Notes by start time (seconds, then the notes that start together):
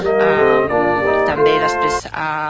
0.00 G3 A#3 G4 D#5
0.35 A3 C4
0.68 A#3 D4 F4 D5
0.99 G4
1.05 D#4
1.35 A3 F4 A4 C5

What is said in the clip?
um, també després a,